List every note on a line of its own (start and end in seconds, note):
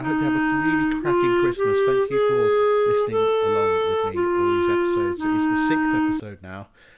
0.00 1.01 D#4
1.01 1.53 F4
1.56 2.07 G4
2.07 3.09 G#4
3.09 4.13 A4
4.13 5.16 F4
5.16 6.20 D#4